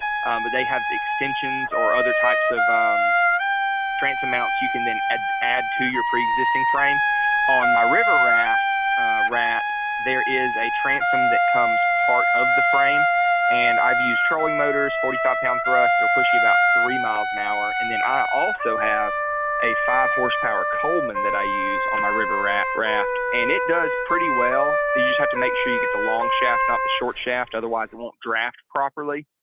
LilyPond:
\new Staff \with { instrumentName = "trumpet" } { \time 4/4 \tempo 4 = 71 gis''2 dis''4 f''4 | g''2. ais''4 | gis''4 f''4 g''4 gis''4~ | gis''4 f''2.~ |
f''4 e''4. f''4. | fis''2 d''2~ | d''4 c''2 b'4~ | b'8 c''8 d''4 b'4 c''4 | }